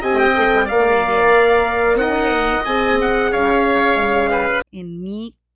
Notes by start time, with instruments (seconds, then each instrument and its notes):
0.00 bassoon C4, horn G4, oboe D#5, trumpet G#5
0.18 trumpet G5
0.34 horn A4
0.65 bassoon A#3, oboe D5, trumpet F5
0.71 horn A#4
1.97 bassoon D#4, oboe D#5, trumpet F#5
2.64 bassoon C4, horn G#4, trumpet G#5
3.01 trumpet F#5
3.31 bassoon C#4, oboe C#5, trumpet F5
4.00 bassoon C#3
4.30 oboe B4